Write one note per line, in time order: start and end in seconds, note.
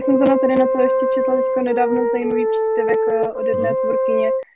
0.00 1.66 C5
1.66 2.20 A#4
2.20 3.31 A4
3.33 4.43 C5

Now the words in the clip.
jsem zrovna tady na to ještě četla teďko nedávno zajímavý příspěvek eh, od jedné mm. tvůrkyně,